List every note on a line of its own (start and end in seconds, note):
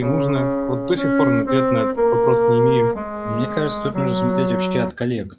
0.00 0.95 C#3
0.95 1.44 C#4
1.45 1.94 C4
1.95 2.94 A#3
2.94 3.93 G#3
3.93 4.90 F#3